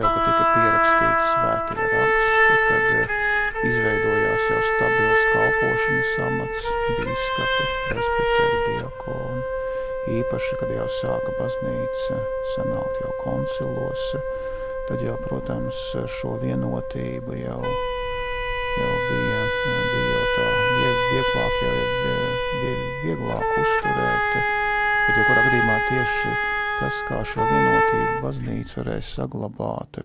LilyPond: \new Staff \with { instrumentName = "oboe" } { \time 4/4 \tempo 4 = 68 e'2 a'4. gis'8 | a'2.~ a'8 ais'8 | c''4 ais'4 c''2~ | c''1~ |
c''1 | b'1~ | b'2~ b'8 a'8 gis'4~ | gis'2. a'4 | }